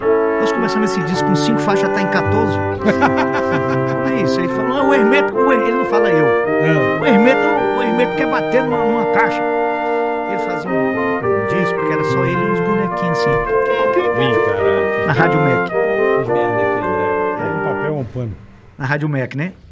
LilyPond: <<
  \new Staff \with { instrumentName = "trumpet" } { \time 4/4 \tempo 4 = 107 a'2. b'4~ | b'4 g'2. | a'8 ais'4 c''4 d''4 dis''8~ | dis''8 f''4 g''2 f''8~ |
f''2. dis''4 | d''4 c''2 d''4 | c''4 d''4 dis''4 f''4 | dis''4 d''4 c''4 ais'4 | }
  \new Staff \with { instrumentName = "horn" } { \time 4/4 e'4 fis'2 g'4~ | g'4 e'2. | fis'8 g'4 f'2 g'8~ | g'8 ais'2.~ ais'8~ |
ais'2~ ais'8 a'8 g'8 a'8 | ais'2 a'4 ais'4 | c''4 ais'2 a'4 | g'4 f'8 g'8 a'4 g'4 | }
  \new Staff \with { instrumentName = "trombone" } { \time 4/4 cis'2 d'2~ | d'4 c'2.~ | c'8 d'4 c'4 ais4. | c'8 d'2 dis'4 d'8~ |
d'2. dis'8 f'8 | g'2 f'2~ | f'2 g'4 c'4 | ais8 c'8 d'2. | }
  \new Staff \with { instrumentName = "tuba" } { \time 4/4 a4 fis4 d4 g4 | g,4 c'4. c4 c'8~ | c'8 g4 a4 ais4 dis8~ | dis8 ais8 gis8 g8 f8 dis4 ais8~ |
ais2. c'4 | g8 f8 dis8 c8 f4 ais4 | a4 ais8 a8 g4 f4 | g8 a8 ais4 fis4 g4 | }
>>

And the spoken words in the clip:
Nós começamos esse disco com cinco faixas, tá em 14. Como é isso? Aí ele falou: "Não, o Hermeto, o Her-" ele não fala eu. Ah. O Hermeto, o Hermeto quer bater numa, numa caixa. Ele fazia um, um- um disco que era só ele e uns bonequinhos assim. Ih, caralho. Fiz, Na Rádio Mac. fiz merda aqui, André. Pega um papel ou um pano. Na Rádio Mac, né?